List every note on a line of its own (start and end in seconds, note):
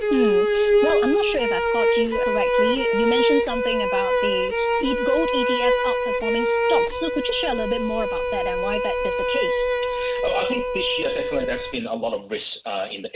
0.00 1.37 G#4
1.37 2.06 A#4
2.10 2.76 B4
2.76 3.45 A#4
3.47 4.49 B4
4.49 4.83 A#4
4.83 6.20 B4
6.20 6.89 A#4
6.91 11.73 B4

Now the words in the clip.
Hmm. Well, I'm not sure if I've got you correctly. You mentioned something about the gold ETF outperforming stocks. So could you share a little bit more about that and why that is the case? Oh, I think this year definitely there's been a lot of risk uh, in the